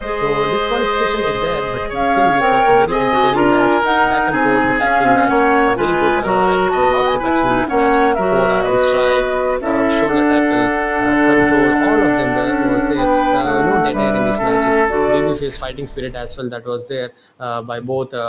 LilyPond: <<
  \new Staff \with { instrumentName = "flute" } { \time 4/4 \tempo 4 = 125 dis''1 | f''4 g''4 gis''4 ais''8 gis''8 | fis''4 gis''4 f''4 fis''4 | gis''4 ais''4 a''8 fis''16 gis''4~ gis''16 |
fis''4 e''4 dis''2 | e''4 fis''2.~ | fis''2. g''4 | fis''4 e''2 d''4 | }
  \new Staff \with { instrumentName = "oboe" } { \time 4/4 c''1 | cis''2 dis''4 ais'4~ | ais'4 gis'2 cis''4 | b'4 ais'4 dis''4 b'4 |
cis''4 ais'4 b'2 | a'1~ | a'2. b'4 | fis'4 b'4 a'2 | }
  \new Staff \with { instrumentName = "clarinet" } { \time 4/4 gis'1~ | gis'4 ais'4 gis'8 fis'8 f'4 | dis'2 cis'2 | f'4 fis'2 e'8 dis'8 |
cis'4 fis'2. | e'4 d'2.~ | d'1~ | d'2 cis'4 fis'4 | }
  \new Staff \with { instrumentName = "bassoon" } { \time 4/4 gis1 | cis'4 c'8 ais8 c'4 d'4 | dis'4 c'4 cis'8 c'8 ais4 | gis4 fis4 b4 e'4 |
ais4 fis4 b2 | cis'4 d'2 d4~ | d4 d'4 cis'4 b4 | a4 g4 a4 d4 | }
>>